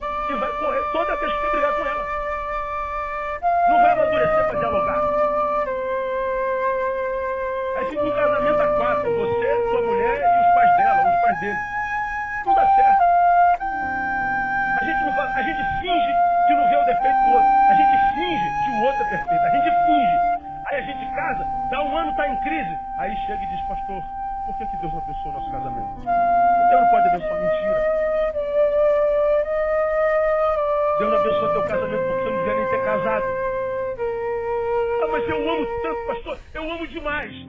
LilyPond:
\new Staff \with { instrumentName = "flute" } { \time 4/4 \tempo 4 = 53 d''2. f''8 dis''8 | d''4 c''2 d''4 | ais'4 f''8 g''16 f''16 gis''4 g''8 f''8 | g''2 f''4 g''4 |
gis''4 f''4 g''2~ | g''2. f''4 | dis''4 d''4 dis''4 d''4 | c''2 ais'2 | }